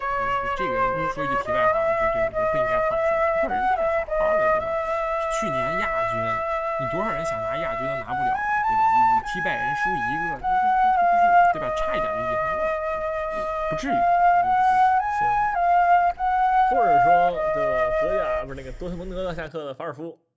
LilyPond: \new Staff \with { instrumentName = "flute" } { \time 4/4 \tempo 4 = 104 cis''4 c''4 cis''8 dis''8 e''4 | dis''4 e''4 fis''8 e''8 dis''4 | e''1~ | e''2 fis''8 gis''8 a''4 |
gis''2 fis''4 f''4 | dis''1 | f''4 fis''4 gis''4 f''4 | fis''4 f''4 dis''2 | }